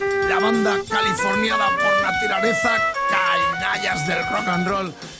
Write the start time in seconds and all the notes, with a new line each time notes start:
0.00 G4
0.90 A4
1.17 B4
1.49 C#5
1.76 D5
2.04 F#5
2.34 E5
2.94 C#5
3.52 F#5